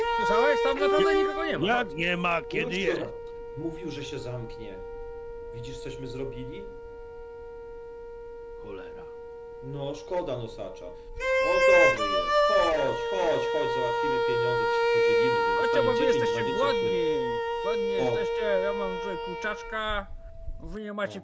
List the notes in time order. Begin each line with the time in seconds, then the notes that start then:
0.00 A#4
0.78 G4
1.53 A#4
11.20 C5
11.98 D5
12.74 A#4